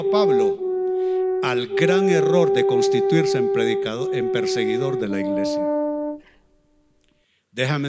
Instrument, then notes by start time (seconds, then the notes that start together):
horn
0.00 G4
0.57 F#4
1.69 G4
3.93 F#4
5.08 D4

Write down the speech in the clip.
a Pablo? Al gran error de constituirse en, predicador, en perseguidor de la iglesia. Déjame